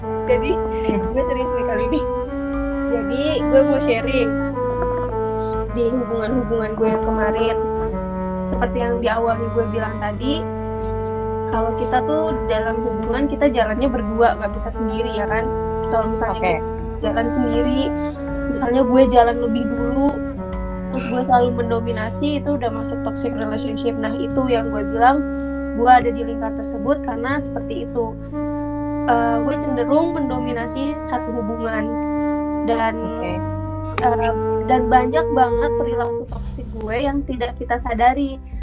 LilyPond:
\new Staff \with { instrumentName = "bassoon" } { \time 4/4 \tempo 4 = 53 a4 b4 cis'4 d'8 cis'8 | b8 a8 gis4 a4 fis4 | gis4 a2. | gis4 a2 d'4 |
cis'8 b8 cis'4 fis2 | cis'1~ | cis'4 d'2 dis'4 | d'4 dis'4 a4 ais4 | }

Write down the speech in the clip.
Jadi gue serius nih kali ini. Jadi gue mau sharing di hubungan-hubungan gue yang kemarin. Seperti yang di awalnya gue bilang tadi kalau kita tuh dalam hubungan kita jalannya berdua nggak bisa sendiri ya kan? Kalau misalnya Oke. kita jalan sendiri misalnya gue jalan lebih dulu terus gue selalu mendominasi itu udah masuk toxic relationship. Nah itu yang gue bilang gue ada di lingkar tersebut karena seperti itu Eh, gue cenderung mendominasi satu hubungan dan Oke. Uh, dan banyak banget perilaku toksik gue yang tidak kita sadari